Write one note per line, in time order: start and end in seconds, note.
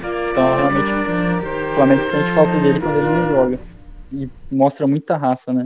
0.00 0.35 A#3
0.00 0.71 F4
0.00 1.42 D5
0.35 0.69 A3
0.35 0.69 C4
0.69 1.04 G3
0.69 1.38 D4
0.69 2.12 A#4
1.07 1.42 F3
1.38 2.11 D#3
1.38 2.08 G4
1.38 2.80 C5
2.10 2.81 F3
2.10 2.44 F4
2.10 2.78 A4
2.44 2.79 D#4
2.78 3.51 A#2
2.78 3.53 D4
2.78 3.48 F4
2.78 3.50 A#4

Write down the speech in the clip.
Então, realmente, o Flamengo sente falta dele quando ele não joga. E mostra muita raça, né?